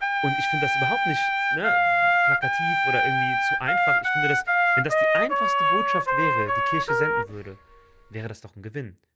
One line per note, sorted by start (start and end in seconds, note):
0.00 1.62 G5
1.62 2.41 F5
2.41 3.62 G5
3.66 4.03 F5
4.03 4.43 F#5
4.46 4.87 F5
4.89 5.29 D#5
5.29 6.06 C#5
6.06 6.46 C5
6.46 6.87 C#5
6.88 7.28 A#4